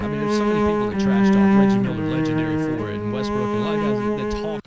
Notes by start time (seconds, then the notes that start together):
0.00 G#3
0.93 G3
1.87 D#3
2.77 G#3